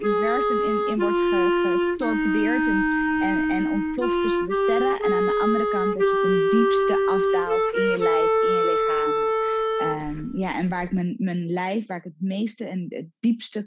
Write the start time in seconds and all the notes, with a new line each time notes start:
0.00 G#4
0.97 F4
1.98 D#4
3.98 F4
4.47 G4
4.99 G#4
5.97 G4
7.46 A4
7.73 A#4
7.99 A4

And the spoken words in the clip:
universum in, in wordt ge- getorpedeerd en, en, en ontploft tussen de sterren. En aan de andere kant dat je ten diepste afdaalt in je lijf, in je lichaam. Ehm, ja, en waar ik mijn, mijn lijf, waar ik het meeste en het diepste